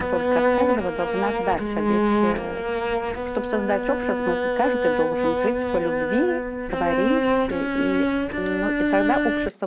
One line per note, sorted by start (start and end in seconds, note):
0.00 0.79 B3
0.79 1.58 A#3
1.58 2.36 G#3
2.36 3.15 A#3
3.15 6.70 B3
6.71 7.50 C4
7.50 8.29 C#4
8.31 9.49 D4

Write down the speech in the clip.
только от каждого должна отдача. Ведь э, чтобы создать общество, каждый должен жить по любви, творить, и, ну, и тогда общество